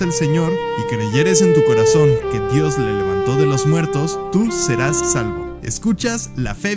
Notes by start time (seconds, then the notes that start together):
0.00 A#4
1.11 A4
2.22 G4
4.46 F4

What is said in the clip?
el Señor y creyeres en tu corazón que Dios le levantó de los muertos, tú serás salvo. Escuchas, la fe